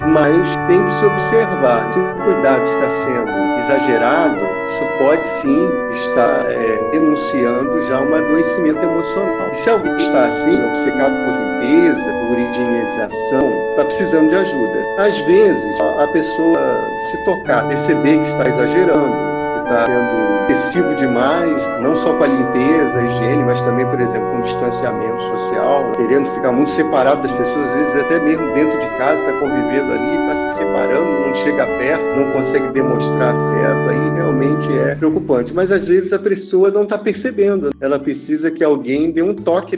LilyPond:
<<
  \new Staff \with { instrumentName = "trumpet" } { \time 4/4 \tempo 4 = 55 d''2 e''4 fis''4 | e''4 d''4 cis''4 d''4 | e''4 fis''2 gis''4 | a''1 |
fis''2 g''4 fis''8 e''8 | d''2 cis''2~ | cis''4 d''4 e''4 fis''4 | e''2 d''2 | }
  \new Staff \with { instrumentName = "horn" } { \time 4/4 a'2.~ a'8 gis'8 | ais'4 b'4 cis''4 b'4 | a'2. b'4 | cis''1 |
a'2 b'4 cis''4 | b'8 ais'8 b'4 ais'2~ | ais'4 b'4 a'8 g'8 fis'4 | b'4 a'8 g'8 fis'2 | }
  \new Staff \with { instrumentName = "trombone" } { \time 4/4 fis'2 cis'4 d'4 | e'4 fis'2. | e'4 d'2. | e'1 |
d'2. cis'4 | fis'1~ | fis'2 e'4 d'4~ | d'4 cis'4 a2 | }
  \new Staff \with { instrumentName = "tuba" } { \time 4/4 d4 fis4 a4 d'4 | cis'4 b4 ais4 b4 | cis'4 d'4 c'4 b4 | a1 |
d4 d'4 b4 ais4 | b4 b,4 fis2~ | fis4 b4 cis'4 d'4 | g4 a4 d2 | }
>>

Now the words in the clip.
Mas tem que se observar. Se o cuidado está sendo exagerado, isso pode sim estar é, denunciando já um adoecimento emocional. E se alguém está assim, obcecado por limpeza, por higienização, está precisando de ajuda. Às vezes, a pessoa se tocar, perceber que está exagerando, que está sendo excessivo demais, não só com a limpeza, a higiene, mas também, por exemplo, com o distanciamento social, querendo ficar muito separado das pessoas, às vezes até mesmo dentro de casa, está convivendo ali, está se separando, não chega perto, não consegue demonstrar afeto, aí realmente é preocupante. Mas às vezes a pessoa não está percebendo, ela precisa que alguém dê um toque